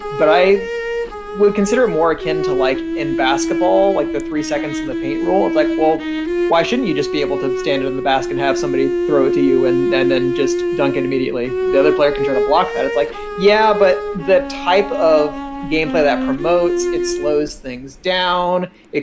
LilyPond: \new Staff \with { instrumentName = "viola" } { \time 4/4 \tempo 4 = 110 gis'4 ais'4 gis'2 | fis'4 e'2. | dis'4 e'2 dis'8 f'8 | fis'2. f'4~ |
f'1~ | f'4 fis'4 gis'4 ais'4 | gis'2 cis'2~ | cis'4 c'4 f'2 | }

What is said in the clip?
But I would consider it more akin to like in basketball, like the three seconds in the paint rule. It's like, well, why shouldn't you just be able to stand in the basket and have somebody throw it to you and, and then just dunk it immediately? The other player can try to block that. It's like, yeah, but the type of gameplay that promotes, it slows things down, it